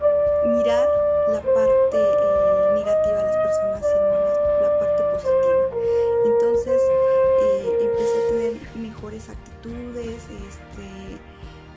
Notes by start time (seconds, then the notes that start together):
0.00 D5
1.44 C5
1.91 D5
2.84 D#5
3.81 D5
5.24 C5
5.72 A#4
6.66 C5
7.63 A#4